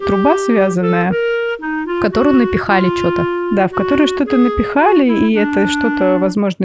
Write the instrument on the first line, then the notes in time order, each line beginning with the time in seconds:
clarinet
0.00 G4
0.80 A4
1.09 A#4
1.59 D#4
1.85 F4
2.10 F#4
2.66 F4
3.69 F#4
4.23 G#4
4.77 F#4
5.05 E4
5.31 D4